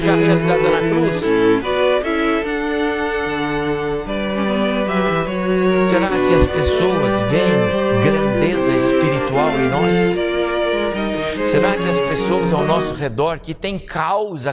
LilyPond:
<<
  \new Staff \with { instrumentName = "violin" } { \time 4/4 \tempo 4 = 148 b'2. a'4 | d''4 e''4 fis''2~ | fis''2 d''2 | e''4 cis''2 b'4 |
d''1~ | d''4 c''2 f''4~ | f''4 d''2 dis''4 | c''4 cis''4 ais'4 dis''4 | }
  \new Staff \with { instrumentName = "violin" } { \time 4/4 gis'4 a'4. gis'8 e'4 | b'4 a'2.~ | a'2 b'2~ | b'2 ais'4 fis'4 |
b'2 c''2 | b'4 g'2 f'8 g'8 | a'4 ais'2. | gis'2. fis'4 | }
  \new Staff \with { instrumentName = "viola" } { \time 4/4 e'4 fis'4 e'8. d'16 cis'4 | fis'4 e'4 d'2~ | d'2~ d'8. cis'16 b4 | g'4 fis'4. e'8 d'4 |
fis'4 g'4 a'4 g'4~ | g'8 f'8 e'4. d'8 c'4 | f'2. dis'4~ | dis'4 cis'2 ais4 | }
  \new Staff \with { instrumentName = "cello" } { \time 4/4 e4. dis8 e4 a,4 | b4 cis'4 d'2 | d2 g2 | fis8 e8 fis2 b,4 |
b8 a8 g4 fis4 g4~ | g4 c4 c'8 ais8 a4 | f4 ais4. gis8 g8 dis8 | gis8 fis8 f8 cis8 fis8 f8 fis8 dis8 | }
>>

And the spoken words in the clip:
já realizada na cruz. Será que as pessoas veem grandeza espiritual em nós? Será que as pessoas ao nosso redor que têm causa